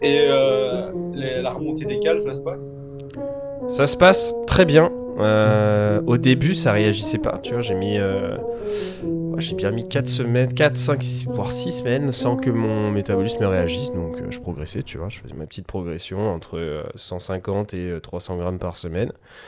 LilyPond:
\new Staff \with { instrumentName = "tuba" } { \time 4/4 \tempo 4 = 133 ais4 gis8 fis8 f8 cis8 fis8 dis8 | gis4 cis2 cis'4 | b4 ais4 b2 | b,4 e2 e'8 dis'8 |
cis'8 b8 ais4 b8 ais8 gis8 fis8 | e4 fis4 b,2~ | b,4 b2 c'4 | cis'4 ais4 b2 | }